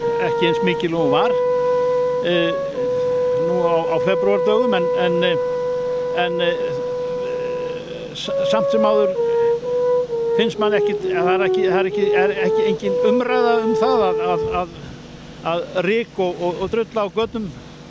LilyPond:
\new Staff \with { instrumentName = "horn" } { \time 4/4 \tempo 4 = 131 ais'2 b'2~ | b'4 cis''4 b'2~ | b'1~ | b'1~ |
b'2 cis''2 | ais'4 b'4 ais'4 gis'4 | fis'2 gis'4 a'4 | b'4 a'2. | }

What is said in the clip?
ekki eins mikil og hún var e, nú á, á februardögum en, en, en e, samt sem áður finnst mann ekki, það er ekki, það er ekki, er ekki engin umræða um það að, að, að, að rík og, og, og drölla á gödum